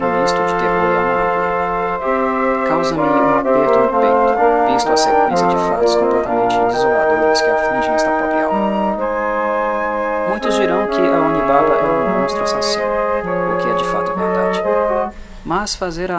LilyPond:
<<
  \new Staff \with { instrumentName = "flute" } { \time 4/4 \tempo 4 = 127 f''1~ | f''16 e''2 d''4 e''8.~ | e''16 f''2 g''4 f''8 dis''16~ | dis''16 d''8 dis''8 f''4 g''4.~ g''16~ |
g''2 ais''4 gis''4~ | gis''2. e''4~ | e''2 dis''2 | cis''2 dis''2 | }
  \new Staff \with { instrumentName = "saxophone" } { \time 4/4 c''1~ | c''2~ c''16 ais'4 c''8.~ | c''4~ c''16 ais'2 a'8.~ | a'16 f'4 ais'2~ ais'8.~ |
ais'2. c''4~ | c''2 dis''4 cis''4~ | cis''2. c''4 | cis''2. c''4 | }
  \new Staff \with { instrumentName = "trombone" } { \time 4/4 a'1~ | a'16 g'2 f'4 g'8.~ | g'16 c'4 d'4 dis'8 d'8 c'8.~ | c'16 ais8 c'8 d'4 dis'4.~ dis'16~ |
dis'1~ | dis'2 gis'2~ | gis'1~ | gis'2 a'4 gis'8 fis'8 | }
  \new Staff \with { instrumentName = "bassoon" } { \time 4/4 f1~ | f16 c'2 cis'4 c'8 ais16~ | ais16 a4 ais4 dis4 f8.~ | f16 ais4 ais,4 dis4.~ dis16~ |
dis16 dis'4.~ dis'16 g4 gis4~ | gis2 c'4 cis'4 | cis8 dis8 e8 fis8 gis2 | f2 fis4 gis4 | }
>>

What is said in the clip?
misto de terror e amargura. Causa-me um aperto no peito, visto a sequência de fatos completamente desoladores que afligem esta pobre alma. Muitos dirão que a Onibaba era um monstro assassino, o que é de fato verdade. Mas fazer a